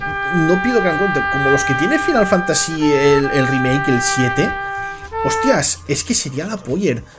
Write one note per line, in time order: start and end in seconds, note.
0.00 2.78 G4
2.80 3.22 A4
3.22 5.08 G4
5.11 5.58 A4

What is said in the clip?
No pido gran cuenta, como los que tiene Final Fantasy el, el remake, el 7. Hostias, es que sería la poller.